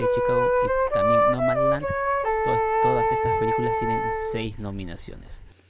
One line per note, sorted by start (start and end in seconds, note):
0.00 0.67 B4
0.67 0.89 C5
0.90 1.35 D5
1.37 1.54 E5
1.54 1.77 D5
1.81 2.24 C#5
2.24 4.49 A4